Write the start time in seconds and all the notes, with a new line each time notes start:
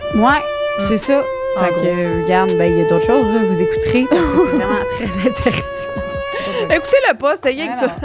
0.00 D5
1.04 C5
2.04 A4
4.02 B4
5.06 C#5